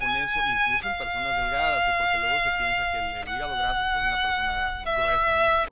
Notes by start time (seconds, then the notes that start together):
0.00 G#5
0.82 F5
3.25 F#5
4.85 E5